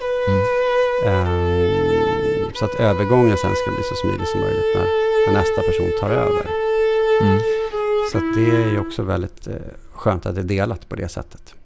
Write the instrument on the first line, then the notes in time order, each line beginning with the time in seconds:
violin
0.00 B4
1.24 A4
2.54 B4
4.17 A4
6.07 G#4
6.45 A4
7.70 G#4
8.14 E4